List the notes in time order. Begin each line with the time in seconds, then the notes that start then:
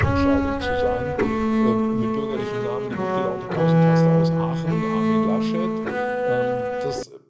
0.02 C#4
0.60 B3
1.21 A3
2.35 G#3
2.94 F#3
3.55 E3
4.71 A3
5.88 B3